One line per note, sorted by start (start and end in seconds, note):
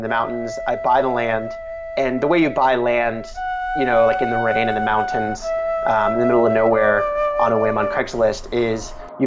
0.00 3.34 E5
3.34 5.37 F#5
5.41 6.70 E5
6.70 8.05 D5